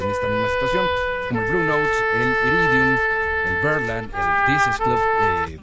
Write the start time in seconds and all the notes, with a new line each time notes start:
0.00 B4
1.33 A4
4.12 G4
4.79 A4